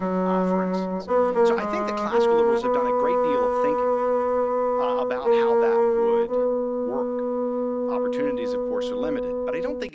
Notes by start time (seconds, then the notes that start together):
0.00 F#3
1.07 B3
1.34 A#3
1.57 G#3
2.10 A#3
2.60 B3
5.23 A#3
6.26 B3